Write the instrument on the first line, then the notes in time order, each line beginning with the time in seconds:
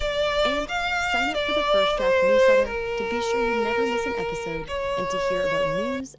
violin
0.00 D5
0.68 F5
1.34 D5
1.98 C5
2.64 A#4
4.67 C#5